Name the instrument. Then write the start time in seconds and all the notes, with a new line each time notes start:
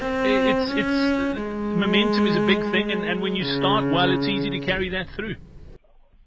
cello
0.00 C4
0.67 C#4
1.35 G#3
3.39 C#3